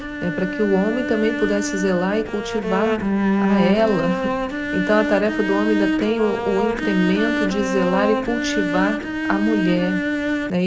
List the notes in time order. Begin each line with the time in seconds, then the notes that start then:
0.00 D4
2.26 A#3
2.62 A3
3.01 G3
3.76 C4
4.50 D4
5.26 D#4
6.02 A#3
6.78 D#4
7.15 D4
7.49 C4
8.26 D4
9.03 D#4
9.77 D4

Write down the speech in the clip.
né? para que o homem também pudesse zelar e cultivar a ela. Então a tarefa do homem ainda tem o, o incremento de zelar e cultivar a mulher. Né?